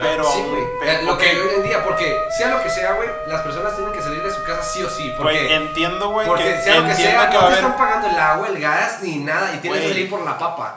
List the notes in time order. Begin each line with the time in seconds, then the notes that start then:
0.00 B4
1.16 C#5
1.52 D#5
2.27 E5
3.04 D#5
6.08 E5
6.80 F#5
7.61 G#5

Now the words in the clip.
Pero, Sí, güey. pero- Lo que hoy en día, porque sea lo que sea, güey, las personas tienen que salir de su casa sí o sí. Porque, entiendo, güey, porque que sea lo que sea, que no te están pagando el agua, el gas, ni nada, y tienes que salir por la papa.